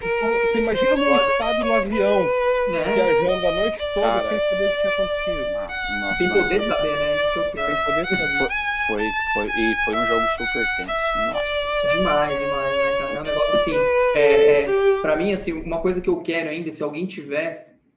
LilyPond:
\new Staff \with { instrumentName = "violin" } { \time 4/4 \tempo 4 = 127 ais'4. c''8 cis''4 dis''8 cis''8 | b'2 ais'4 dis''4 | d''1 | fis''2 d''2 |
e''4 fis''4 gis''4 a''4 | gis''4 e''4 fis''4 e''4 | d''2 cis''2 | d''4 b'4 a'4 g'4 | }